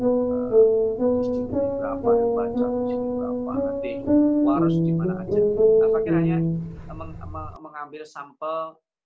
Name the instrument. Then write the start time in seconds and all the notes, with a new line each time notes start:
tuba
0.00 B3
0.50 A3
0.99 B3
1.52 C#4
2.03 A#3
2.53 B3
3.54 C#4
4.06 D4
4.54 E3
5.02 F#3
5.30 G#3
5.56 A3
6.05 E3